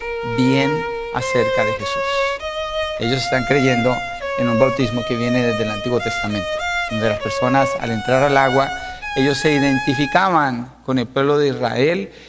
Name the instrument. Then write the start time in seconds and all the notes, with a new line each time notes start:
violin
0.00 A#4
1.18 C5
1.79 C#5
2.39 D#5
3.01 F5
4.20 C#5
4.79 D#5
5.99 F5
6.29 D#5
6.59 F5
6.89 D#5
7.19 C#5
7.81 F#5
9.01 G#5